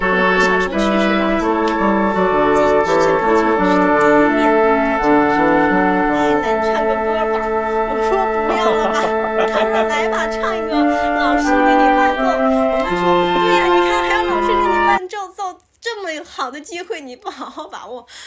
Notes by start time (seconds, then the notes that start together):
0.00 F#3 F#4 A4 C#5
0.70 G3 E4 B4 E5
1.39 A3 C#5
1.46 A4
1.79 G3
2.12 F#3 F#4 D5
2.31 D3
2.84 E3 G4 C#5
3.21 A3 E4
3.56 F#3 D4 D5
3.92 D3
4.26 A3 E5
4.61 C#4
4.97 D3 D4 F#5
5.35 E3
5.69 F#3
6.07 D3
6.42 A3 C#4 E5
10.70 D4 F5
11.42 B3 G4 G5
12.15 C4 E5
12.49 C5
12.83 F3 F4 A5
13.59 F4
14.29 G#3 B5
14.64 D5 A#5